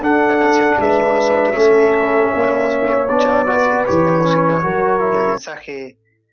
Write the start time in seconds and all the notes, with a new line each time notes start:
0.00 D4 A4 F#5
0.79 G#3 B4 E5
1.53 A3 C#4 A4
2.31 A#3 C#5
3.08 B3 D4 D5
3.46 F#4 B4
3.86 E3 G4 C#5
4.22 C#4
4.61 F#3 F#4 A#4
4.99 E4